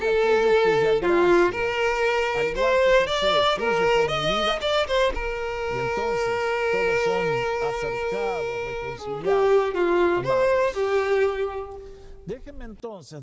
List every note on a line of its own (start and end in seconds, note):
0.00 1.01 A4
1.01 1.52 F4
1.52 2.54 A#4
2.55 3.06 C5
3.07 3.58 D5
3.59 4.08 A#4
4.08 4.59 D#5
4.61 4.86 D5
4.87 5.13 C5
5.14 8.97 A#4
8.97 9.23 G#4
9.24 9.74 G4
9.74 10.24 F4
10.24 10.73 C5
10.73 11.76 G4